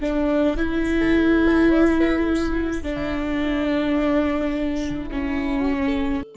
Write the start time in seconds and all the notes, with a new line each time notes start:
0.00 D4
0.57 E4
2.83 D4
5.11 C#4